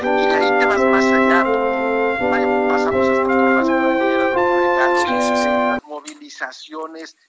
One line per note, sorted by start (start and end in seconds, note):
0.00 0.72 B3
0.00 0.74 D4
0.00 1.45 G4
0.00 0.39 G5
0.40 0.75 F5
0.74 2.18 C4
0.74 1.45 C4
0.74 1.44 E5
1.44 2.17 A3
1.44 2.17 A4
1.44 2.89 F5
2.19 2.91 B3
2.19 2.91 D4
2.19 3.63 G4
2.90 3.99 C4
2.90 3.59 C4
2.90 3.26 E5
3.28 3.64 F5
3.59 4.32 E4
3.59 5.08 C5
3.67 4.37 G5
3.99 4.33 G4
4.33 5.77 F4
4.33 5.07 F4
4.33 5.06 A5
5.06 5.79 B3
5.06 5.79 D5
5.06 5.79 G5